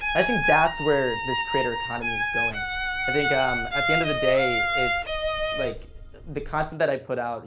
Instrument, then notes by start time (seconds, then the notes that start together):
violin
0.00 G#5
0.66 A#5
2.01 G#5
2.53 F#5
3.70 F5
4.03 D#5
4.37 F5
5.06 D#5